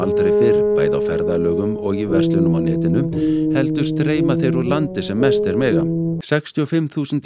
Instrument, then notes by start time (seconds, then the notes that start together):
tuba
0.00 G#3
2.08 E3
3.12 D#3
4.13 E3
4.64 F#3
5.17 G#3
5.67 E3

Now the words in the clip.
aldrei fyrr, bæð á ferðalögum og í verslunum á netinu, heldur streyma þeir úr landi sem mest er mega. 65.000